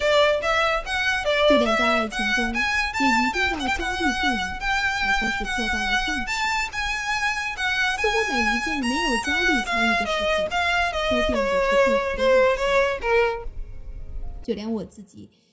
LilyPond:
\new Staff \with { instrumentName = "violin" } { \time 4/4 \tempo 4 = 143 d''4 e''4 fis''4 d''4 | e''4 fis''4 gis''4 a''4 | g''8 fis''16 g''16 fis''2 g''4~ | g''4 fis''2 a''4 |
gis''2 fis''4 gis''4~ | gis''4 ais''4 fis''4 f''4 | dis''4 f''4 dis''4 cis''4~ | cis''4 c''4 cis''4 ais'4 | }